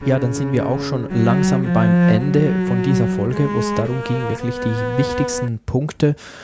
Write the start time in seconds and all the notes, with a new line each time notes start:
0.01 C#3
1.09 F#3
1.65 F3
2.20 F#3
3.30 G#3
3.86 A#3
4.39 B3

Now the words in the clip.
Ja, dann sind wir auch schon langsam beim Ende von dieser Folge, wo es darum ging, wirklich die wichtigsten Punkte,